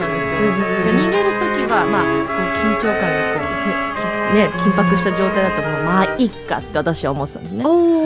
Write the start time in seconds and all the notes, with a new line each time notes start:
0.00 C#3 G#4 C#5 E5
0.56 F#3 A4 D#5
1.13 G#3 G#4 C5
1.42 F#4
1.67 C#3 E4 G#4 C#5
2.25 C#4 G#4 C#5 E5
2.80 C4 A4 D#5 F#5
3.37 C#4 G#4 C#5 E5
3.94 G#3 C5 D#5
4.51 F3 C#5
5.05 G#3 A#4 D#5
5.33 G#4 C5
5.61 D#3 A#4
5.90 G4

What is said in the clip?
なんですよ、うんうんうん逃げる時はまあこう緊張感がこうせきね緊迫した状態だともうまあいっかって私は思ってたんですね。